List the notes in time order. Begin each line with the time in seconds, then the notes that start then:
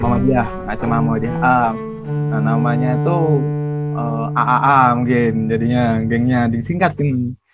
0.02 G3
0.40 F#3
0.85 D3
1.25 E3
1.65 A3
2.05 D3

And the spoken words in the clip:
Muhammadiyah, SMA Muhammadiyah A. Nah, namanya itu eh, AAA mungkin jadinya gengnya disingkatin.